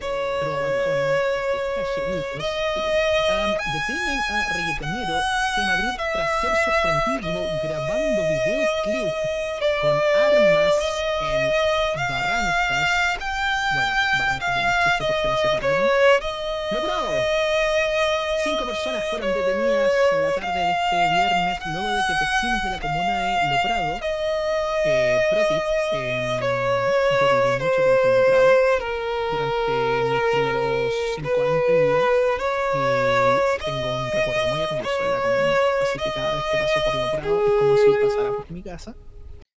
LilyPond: \new Staff \with { instrumentName = "violin" } { \time 4/4 \tempo 4 = 50 cis''2 dis''4 gis''4 | fis''4 e''4 dis''2 | d''4 dis''4 f''4 g''4 | f''8 dis''8 cis''8 dis''2~ dis''8 |
cis''4 f''4 fis''4 f''4 | dis''2 cis''4 c''4 | ais'2 b'4 cis''4 | dis''4 cis''4 dis''4 gis'4 | }